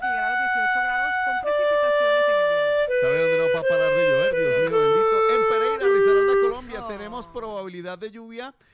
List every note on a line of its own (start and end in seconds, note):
0.00 1.43 F#5
1.43 2.88 D5
2.88 3.60 B4
3.61 4.32 C5
4.32 4.68 B4
4.70 5.79 A4
5.81 6.53 G4